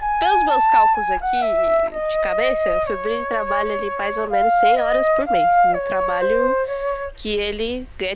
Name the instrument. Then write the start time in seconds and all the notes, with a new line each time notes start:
flute
0.00 G#5
0.47 A5
0.94 G#5
1.21 F#5
1.41 E5
1.91 D#5
2.85 C#5
4.29 F5
4.76 D#5
5.26 F5
5.73 C#5
6.19 C5
6.66 C#5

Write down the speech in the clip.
Pelos meus cálculos aqui de cabeça, o Febrini trabalha ali mais ou menos 100 horas por mês no trabalho que ele ganha